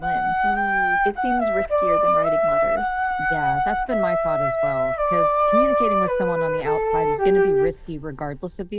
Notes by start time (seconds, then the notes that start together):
0.00 F#5
0.55 G5
1.15 F#5
1.39 E5
1.69 D5
2.23 E5
2.76 F#5
3.88 E5
4.97 D5
6.07 B4
6.64 A4
7.18 G4